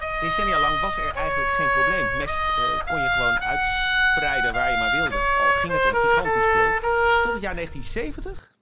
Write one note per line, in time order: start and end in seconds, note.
0.00 1.13 D#5
1.15 2.26 C#5
2.26 2.83 D#5
2.86 3.40 F5
3.40 4.53 F#5
4.53 5.10 F5
5.10 5.67 C#5
5.69 5.93 C5
5.93 6.21 A#4
6.24 6.81 A4
6.82 7.39 A#4